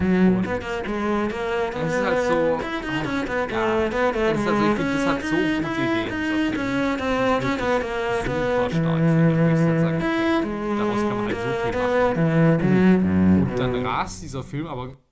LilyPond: \new Staff \with { instrumentName = "cello" } { \time 4/4 \tempo 4 = 138 fis4 b8 ais8 gis4 ais4 | b2 e'8 dis'8 cis'8 b8 | a4 b8 a8 gis4 cis'4 | dis'4 e'4 dis'4 cis'4 |
c'4 cis'8 b8 ais4 b4 | e2. e'4 | gis2 ais4 b4 | e4 fis4 fis,4 b,4 | }